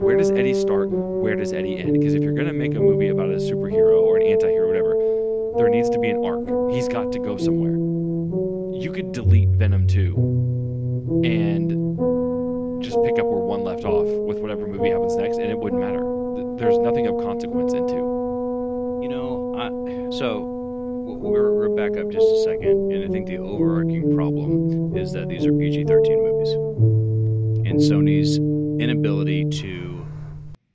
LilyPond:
\new Staff \with { instrumentName = "tuba" } { \time 4/4 \tempo 4 = 65 g4 fis4 d4 g4 | a2 ais4 b4 | e4 fis4 fis,4 b,4 | e4 b4 ais4 gis4 |
ais4 b4 ais4 b4~ | b2. gis4 | a8 g8 fis8 e8 d8 e8 fis8 d8 | a4 a,4 d2 | }